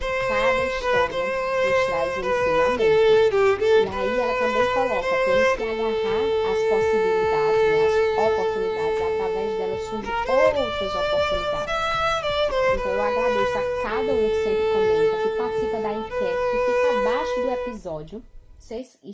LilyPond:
\new Staff \with { instrumentName = "violin" } { \time 4/4 \tempo 4 = 108 c''4. b'8 c''2 | b'4 a'4 g'8 a'8 b'4~ | b'4 c''4 a'2~ | a'1~ |
a'2 ais'8 c''8 d''4~ | d''4 e''4 d''8 c''8 b'4~ | b'4 a'2.~ | a'4 b'2. | }